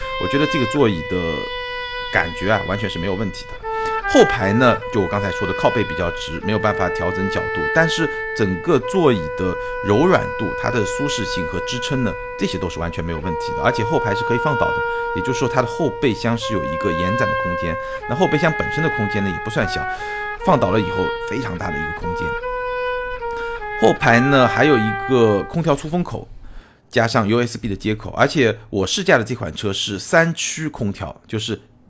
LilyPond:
\new Staff \with { instrumentName = "oboe" } { \time 4/4 \tempo 4 = 75 c''4 b'2.~ | b'8 a'8 g'8 a'8 b'2 | a'2. b'4~ | b'1~ |
b'8 ais'2.~ ais'8~ | ais'8 c''2 gis'4.~ | gis'8 fis'8 gis'8 ais'4. gis'8 ais'8 | b'4 ais'8 gis'8 g'2 | }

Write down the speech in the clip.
我觉得这个座椅的。感觉啊，完全是没有问题的。后排呢，就我刚才说的，靠背比较直，没有办法调整角度。但是整个座椅的柔软度、它的舒适性和支撑呢，这些都是完全没有问题的。而且后排是可以放倒的，也就是说它的后备箱是有一个延展的空间。那后备箱本身的空间呢，也不算小，放倒了以后非常大的一个空间。后排呢，还有一个空调出风口。加上 USB 的接口，而且我试驾的这款车是三区空调，就是。